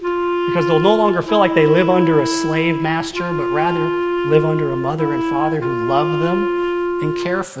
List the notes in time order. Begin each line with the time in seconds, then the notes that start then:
0.00 F4
1.25 E4
3.13 F4
4.95 E4
5.58 F4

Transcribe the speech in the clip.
Because they'll no longer feel like they live under a slave master, but rather live under a mother and father who love them and care for